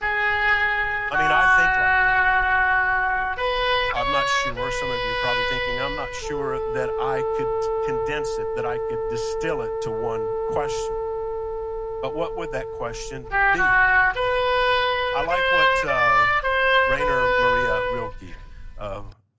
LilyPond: \new Staff \with { instrumentName = "oboe" } { \time 4/4 \tempo 4 = 106 gis'2 fis'2~ | fis'2 b'4 cis''4 | b'2. a'4~ | a'1~ |
a'1~ | a'2.~ a'8 g'8 | fis'4 b'2 c''4 | d''4 c''4 b'2 | }